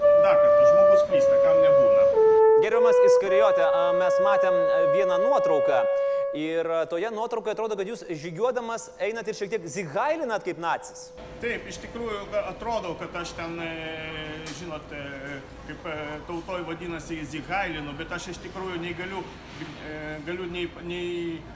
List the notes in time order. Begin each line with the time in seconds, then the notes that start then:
0.00 D5
1.09 C#5
2.13 A4
2.71 B4
3.25 C#5
6.41 B4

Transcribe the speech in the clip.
dar kartą, žmogus klysta, kam nebūna. Gerbiamas Iskarijote, mes matėm a, vieną nuotrauką ir a, toje nuotraukoje atrodo, kad jūs žygiuodamas einat ir šiek tiek zigailinat kaip nacis. Taip, iš tikrųjų atrodo, kad aš ten, e, žinot, e, kaip e, tautoj vadinasi zigailinu, bet aš iš tikrųjų nei galiu, e, galiu nei, nei,